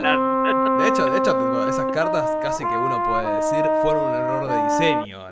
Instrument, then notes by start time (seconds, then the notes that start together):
trombone
0.00 C4
1.99 D#4
2.62 F4
3.23 D#4
4.47 D4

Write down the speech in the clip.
plan. De hecho, de hecho, esas cartas casi que uno puede decir fueron un error de diseño.